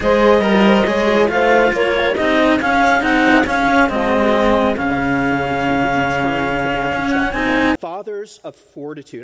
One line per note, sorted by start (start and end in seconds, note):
0.00 0.40 G#3
0.00 0.41 G#4
0.00 0.42 C5
0.00 1.29 D#5
0.40 0.83 G3
0.40 0.84 A#4
0.40 0.64 A#4
0.66 0.87 C5
0.86 1.29 G#3
0.86 1.28 G#4
0.86 1.30 C#5
1.28 1.72 A3
1.28 2.14 F4
1.28 1.75 C5
1.28 1.72 F5
1.73 2.16 A#3
1.73 2.17 A#4
1.73 2.15 C#5
2.15 2.59 C4
2.15 2.60 D#4
2.15 7.75 G#4
2.15 2.58 D#5
2.59 3.02 C#4
2.59 3.00 C#4
2.59 3.03 F5
3.00 3.45 C4
3.00 3.43 D#4
3.00 3.46 F#5
3.46 3.89 C#4
3.46 3.89 F5
3.89 4.76 G#3
3.89 4.75 C4
3.89 4.75 D#5
4.76 6.92 C#3
4.76 7.34 C#4
4.76 7.10 F5
6.92 7.32 C#4
7.10 7.31 F#5
7.31 7.75 C4
7.31 7.75 D#4
7.31 7.74 G#5